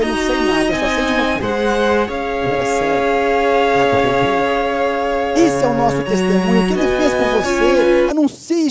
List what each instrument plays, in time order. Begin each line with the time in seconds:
0.00 cello D#4, viola F#4, violin D#5 A#5
0.71 cello C4, viola D#4, violin G#5
1.39 cello G#3, viola G#4, violin C5 F#5
2.07 cello C#4, violin C#5 F5
5.39 cello C#3
6.05 cello F#3, viola F#4, violin A#5
6.75 cello B3, violin D#5 G#5
7.43 cello C#4, viola F4, violin C#5
7.77 violin B4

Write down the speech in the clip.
eu não sei nada, eu só sei de uma coisa. Eu era cego e agora eu vejo. Esse é o nosso testemunho, o que ele fez por você. Anuncie